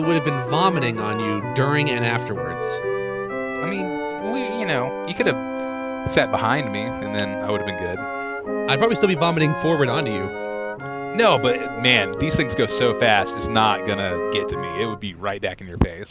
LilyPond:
<<
  \new Staff \with { instrumentName = "trumpet" } { \time 4/4 \tempo 4 = 128 d''4 cis''8 d''16 e''16 cis''4 b'4~ | b'4 d''2 e''4 | fis''4 g''2.~ | g''1 |
gis''4 f''4 dis''4 f''8 fis''8 | gis''4 fis''2 f''4~ | f''2 dis''2 | cis''4 dis''2 cis''4 | }
  \new Staff \with { instrumentName = "horn" } { \time 4/4 cis''8 b'4. ais'4 fis'4~ | fis'4 b'2 c''8 b'8 | a'4 b'2 c''4~ | c''1~ |
c''4 gis'2. | cis''2 c''4 gis'4~ | gis'4 ais'2 gis'8 fis'8 | f'4 ais'4 gis'2 | }
  \new Staff \with { instrumentName = "trombone" } { \time 4/4 d'8 fis'8 g'8 cis'8 fis'8 e'8 d'4~ | d'4 fis'4 g'2 | d'2. e'4~ | e'2. dis'4~ |
dis'4 cis'4 gis4 cis'8 dis'8 | f'4 dis'8 cis'8 dis'4 cis'4~ | cis'2. c'4 | cis'2 c'4 f'4 | }
  \new Staff \with { instrumentName = "tuba" } { \time 4/4 b4 e4 fis4 b,4~ | b,4 b8 a8 g4 c'4 | d'4 g2 c'4~ | c'1 |
gis4 cis'4 c'4 cis'4 | f8 fis8 gis2 cis4 | cis'8 c'8 ais8 gis8 fis4 gis4 | ais8 gis8 fis4 gis4 cis4 | }
>>